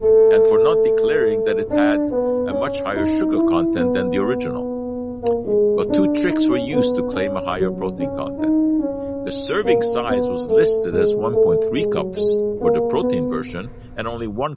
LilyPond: \new Staff \with { instrumentName = "tuba" } { \time 4/4 \tempo 4 = 143 a1 | d'4 b4 cis'4 dis'4 | e'4 b2.~ | b8 ais8 gis4 d'4 dis'8 cis'8 |
b4 cis'4 fis4 cis'4 | dis'4 cis'2 ais4 | b4 a4 gis4 a4 | gis8 fis8 gis4 ais4 b4 | }